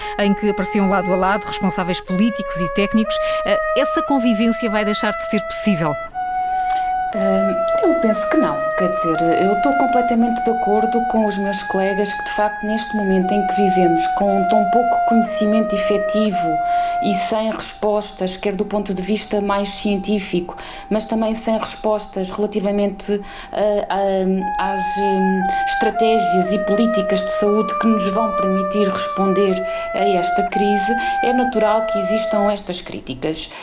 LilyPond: \new Staff \with { instrumentName = "flute" } { \time 4/4 \tempo 4 = 59 gis'2 cis''4 dis''4 | e''2 fis''4 e''4 | dis''4 f''4 fis''4 gis''4~ | gis''4 fis''4 f''4 dis''4 |
f''4 g''2.~ | g''1 | gis''4 g''8 f''8 dis''4 d''4~ | d''4 e''8 f''8 g''4 e''4 | }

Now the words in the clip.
em que apareciam lado a lado responsáveis políticos e técnicos. Uh, essa convivência vai deixar de ser possível? Eu penso que não, quer dizer, eu estou completamente de acordo com os meus colegas que, de facto, neste momento em que vivemos com tão pouco conhecimento efetivo e sem respostas, quer do ponto de vista mais científico, mas também sem respostas relativamente uh, uh, às um, estratégias e políticas de saúde que nos vão permitir responder a esta crise, é natural que existam estas críticas.